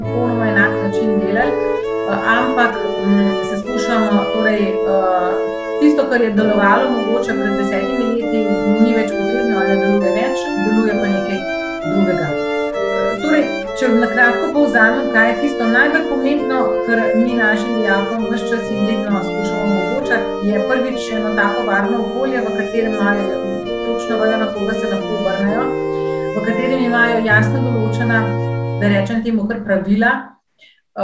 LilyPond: <<
  \new Staff \with { instrumentName = "violin" } { \time 4/4 \tempo 4 = 66 a'4. b'8 cis''4 d''4 | e''8 d''8 cis''2 d''4 | e''4 f''4 g''4 a''4 | g''4 f''4 e''8 f''16 g''16 e''4 |
d''2 c''4 d''4 | dis''4 f''4 dis''4 d''4 | dis''2 d''4 dis''8 d''8 | c''2 ais'2 | }
  \new Staff \with { instrumentName = "horn" } { \time 4/4 e'4 fis'8 gis'8 a'2 | b'4 a'2 g'4~ | g'4 d''4. c''4 f''8 | d''8 e''4 d''4 cis''4. |
d''4 ais'4 c''4 ais'4~ | ais'4 a'4 ais'8 c''8 f'4 | g'4 f'2 ais'4~ | ais'4 a'4 f'2 | }
  \new Staff \with { instrumentName = "horn" } { \time 4/4 cis'4 d'4 e'4 fis'4 | e'2. d'4 | c'8 b8 a'4 g'4 f'4~ | f'8 e'8 f'8 a'8 ais'8 e'8 a'8 g'8 |
f'1 | ais8 c'8 d'4. c'8 ais4~ | ais4 c'4 ais8 c'8 ais4 | g'4 f'8 dis'8 cis'2 | }
  \new Staff \with { instrumentName = "tuba" } { \time 4/4 a,4 a2 gis8 fis8 | gis4 a2 b4 | c'4 d'4 e'4 f'8 d'8 | b8 cis'8 d'4 g4 a4 |
ais2 a4 ais8 a8 | g4 f4 g8 a8 ais4 | g4 a4 ais8 a8 g8 f8 | dis4 f4 ais,2 | }
>>